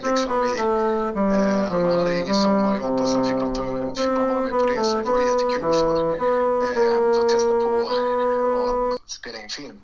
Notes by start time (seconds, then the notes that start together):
0.02 C4
0.28 B3
0.56 A3
1.14 G3
1.69 F3
2.26 G3
2.80 C3
3.96 C4
4.50 B3
4.75 A3
5.04 B3
5.60 E3
6.18 B3
6.74 A#3
7.86 B3